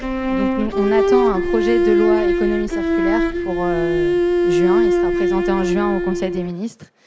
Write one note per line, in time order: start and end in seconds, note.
0.00 0.67 C4
0.71 1.33 G4
1.33 2.67 F4
2.70 3.33 E4
3.33 6.49 F4